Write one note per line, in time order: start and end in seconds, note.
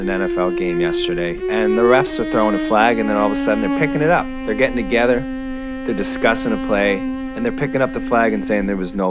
0.01 1.38 F4
1.38 2.06 F#4
2.06 2.75 D#4
2.76 4.14 C#4
4.15 8.97 C4